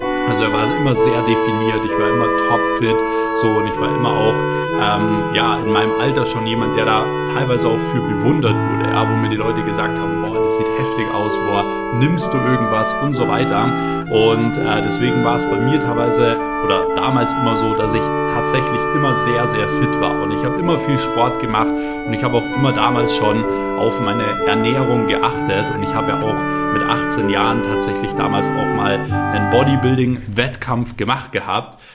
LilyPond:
<<
  \new Staff \with { instrumentName = "oboe" } { \time 4/4 \tempo 4 = 64 b'4 cis''4 d''4 cis''4 | b'2 cis''8 b'4.~ | b'4 a'4 b'4 cis''4~ | cis''4 d''4 e''4 f''4~ |
f''4 e''8 d''8 e''4 d''4~ | d''2 e''4 fis''4~ | fis''4 e''2 fis''8 e''8 | d''4 b'4 a'4 g'4 | }
  \new Staff \with { instrumentName = "saxophone" } { \time 4/4 fis'8 gis'8 a'4 b'4 a'4~ | a'4 gis'4 a'2 | gis'4 e'4 gis'4 a'4~ | a'2 g'4 f'8 g'8 |
a'1~ | a'1 | b'2 a'2~ | a'4. g'4 fis'8 d'4 | }
  \new Staff \with { instrumentName = "clarinet" } { \time 4/4 d'4 e'2. | fis'4 e'2 fis'4 | e'8 d'8 cis'4 e'2~ | e'4 a4 cis'4 d'4~ |
d'2 cis'4 fis'4~ | fis'2 e'4 d'4~ | d'2 cis'4 d'8 cis'8 | d'2 c'4 b4 | }
  \new Staff \with { instrumentName = "tuba" } { \time 4/4 b4 a4 gis4 a4 | d4 e4 a4 d4 | e4 a,4 e4 a4 | g4 fis4 e4 d8 e8 |
f8 g8 a2 d4~ | d4 d'4 cis'4 d'8 cis'8 | b8 a8 g4 a4 d4 | fis4 g4 d4 g,4 | }
>>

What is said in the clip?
Also er war immer sehr definiert, ich war immer topfit, so und ich war immer auch ähm, ja in meinem Alter schon jemand, der da teilweise auch für bewundert wurde, ja, wo mir die Leute gesagt haben, boah, das sieht heftig aus, boah, nimmst du irgendwas und so weiter. Und äh, deswegen war es bei mir teilweise oder damals immer so, dass ich tatsächlich immer sehr sehr fit war. Und ich habe immer viel Sport gemacht und ich habe auch immer damals schon auf meine Ernährung geachtet. Und ich habe ja auch mit 18 Jahren tatsächlich damals auch mal einen Bodybuilding Wettkampf gemacht gehabt,